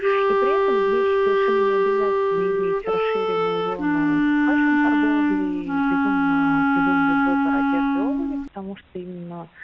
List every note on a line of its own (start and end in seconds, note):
0.00 2.81 G4
2.83 3.77 A4
3.78 5.65 D4
5.65 8.46 C#4